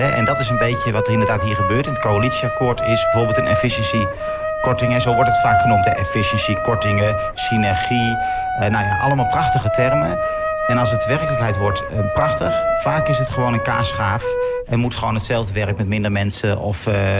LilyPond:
\new Staff \with { instrumentName = "flute" } { \time 4/4 \tempo 4 = 131 e''4 dis''8 cis''8 b'4 cis''4 | dis''2 e''4 dis''4 | cis''4 dis''2 f''4~ | f''4 cis''4 dis''2 |
fis''2. gis''4 | fis''4 e''4 dis''2~ | dis''4 cis''4 dis''4 e''4 | dis''4 cis''2 b'4 | }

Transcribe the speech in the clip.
Hè? En dat is een beetje wat er inderdaad hier gebeurt. In het coalitieakkoord is bijvoorbeeld een efficiency kortingen, zo wordt het vaak genoemd. De efficiency, kortingen, synergie. Uh, nou ja, allemaal prachtige termen. En als het werkelijkheid wordt, uh, prachtig. Vaak is het gewoon een kaasschaaf. En moet gewoon hetzelfde werk met minder mensen of uh,